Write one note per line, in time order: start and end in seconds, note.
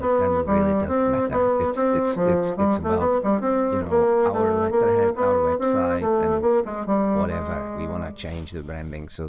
0.00 0.43 B3
0.46 0.87 G3
0.87 1.30 C4
1.31 1.73 B3
1.75 2.15 C4
2.15 2.56 F3
2.56 2.78 G3
2.83 2.99 A3
2.99 3.20 B3
3.23 3.40 G3
3.40 3.83 C4
3.90 4.32 A#3
4.32 4.70 A3
4.70 5.13 A#3
5.15 5.58 B3
5.58 6.00 C4
6.00 6.41 A3
6.41 6.63 A#3
6.65 6.86 G#3
6.86 7.28 G3
7.28 8.14 G#3